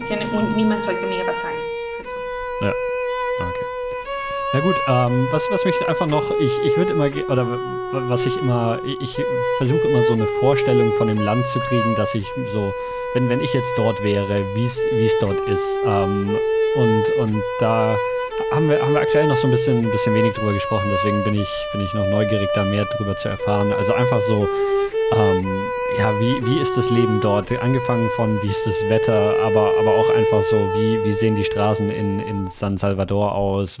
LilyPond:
\new Staff \with { instrumentName = "violin" } { \time 4/4 \tempo 4 = 59 ais'2 b'2 | cis''4 b'4 gis'4 fis'4~ | fis'4 b'8 a'8 gis'4 cis''4 | b'2~ b'8 a'8 g'4 |
a'4 b'4 a'4. b'8 | cis''4 d''2 b'4 | g'8 a'8 b'4 fis'4 b'4 | a'1 | }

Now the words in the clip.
und niemand sollte mir was sagen. Also. Okay. Na gut, ähm, was, was mich einfach noch, ich, ich würde immer, oder was ich immer, ich, versuche immer so eine Vorstellung von dem Land zu kriegen, dass ich so, wenn, wenn ich jetzt dort wäre, wie es dort ist. Ähm, und, und da haben wir, haben wir aktuell noch so ein bisschen, bisschen wenig drüber gesprochen, deswegen bin ich, bin ich noch neugierig, da mehr drüber zu erfahren. Also einfach so, ähm, ja, wie, wie ist das Leben dort? Angefangen von, wie ist das Wetter, aber, aber auch einfach so, wie, wie sehen die Straßen in, in San Salvador aus?